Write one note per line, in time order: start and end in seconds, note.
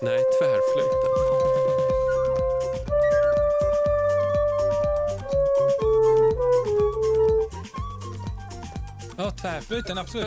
0.00 2.88 C5
2.88 5.19 D5
5.22 5.78 C#5
5.78 6.36 A4
6.36 6.63 B4
6.63 6.92 G#4
6.92 7.50 A4